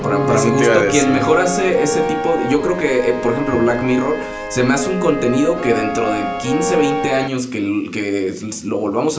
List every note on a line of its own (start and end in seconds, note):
0.00 0.82 C#3
0.00 0.85 F4
0.00 0.86 G#4
0.00 0.86 C#5
0.82 1.68 C#4
0.82 1.71 G#4
0.82 2.57 C#5
0.82 1.71 F5
1.71 2.57 A#3
1.71 2.56 A#4
1.71 2.57 G5
2.56 5.59 G#3
2.56 4.70 D#4
2.56 5.57 C5
2.56 4.71 G#5
4.72 6.42 G#4
4.72 5.57 D#5
5.57 5.99 C#4
5.57 7.28 C#5
5.57 6.43 F5
5.99 6.41 C4
6.41 7.26 A#3
6.41 7.28 A#4
6.41 7.28 G5